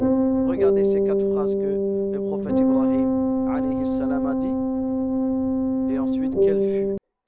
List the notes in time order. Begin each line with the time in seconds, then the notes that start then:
0.00 C4
0.57 G3
2.48 C4
6.35 G3